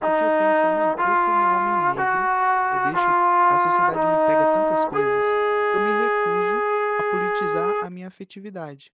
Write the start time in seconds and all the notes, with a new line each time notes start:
0.02 D#4
0.97 F4
1.97 F#4
2.94 F4
3.93 D#4
4.93 G#4